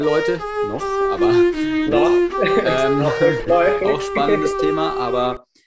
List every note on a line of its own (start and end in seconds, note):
0.02 0.38 A#4
0.38 0.77 G#4
0.79 1.17 G4
1.17 1.52 F4
1.52 1.91 D#4
1.92 2.30 F4
2.31 2.66 G4
2.66 3.04 G#4
3.05 3.43 A#4
3.49 3.84 G#4
3.84 5.37 G4